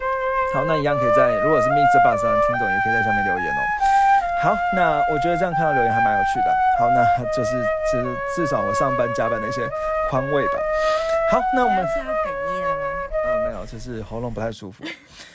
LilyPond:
\new Staff \with { instrumentName = "flute" } { \time 4/4 \tempo 4 = 142 c''2 d''4 dis''4 | f''4 d''4 g''2 | gis''4 g''4 f''2~ | f''4 g''2 fis''4 |
f''4 dis''2 cis''4~ | cis''2. dis''4 | cis''4 dis''4 e''4 fis''4 | e''8 dis''8 cis''2 dis''4 | }